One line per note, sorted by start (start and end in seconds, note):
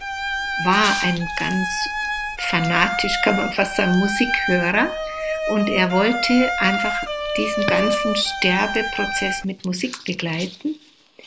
0.00 1.18 G5
1.19 2.37 G#5
2.37 3.55 F5
3.55 4.73 G5
4.73 5.89 D#5
5.89 7.06 F5
7.06 8.24 D5
8.24 9.42 G5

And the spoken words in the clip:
war ein ganz fanatisch, kann man fast sagen, Musikhörer. Und er wollte einfach diesen ganzen Sterbeprozess mit Musik begleiten.